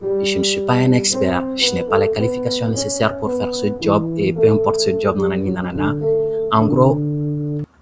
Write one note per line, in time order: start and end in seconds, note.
0.01 1.10 G3
1.12 1.61 C4
1.61 1.88 B3
1.88 2.15 A3
2.18 2.72 B3
2.74 3.25 C#4
3.25 3.79 B3
3.80 4.35 E3
4.35 5.17 A3
5.17 5.44 G3
5.45 5.73 F#3
5.74 6.00 D3
6.00 6.55 A3
6.58 7.64 D3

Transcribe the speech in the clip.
je ne suis pas un expert, je n'ai pas les qualifications nécessaires pour faire ce job et peu importe ce job, nanani, nanana. En gros,